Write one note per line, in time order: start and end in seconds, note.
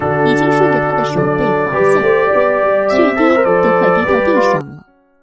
0.00 1.13 D3
0.00 1.72 D4
0.00 1.13 F#4
0.00 1.14 A4
1.13 1.70 F#3
1.13 1.71 A4
1.13 2.88 D5
1.71 2.00 G3
1.71 3.16 G4
1.71 2.01 B4
2.01 2.30 A3
2.01 2.27 C5
2.27 3.13 D5
2.33 2.62 B3
2.62 2.90 G3
2.88 3.45 C4
2.88 3.44 E5
3.16 3.31 A4
3.16 4.03 C5
3.35 3.46 A#4
3.44 4.03 F3
3.44 4.03 A4
3.44 4.60 D5
4.03 4.61 G3
4.03 4.35 G4
4.03 4.60 B4
4.35 4.61 F4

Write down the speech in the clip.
已经顺着他的手背滑下，血滴都快滴到地上了。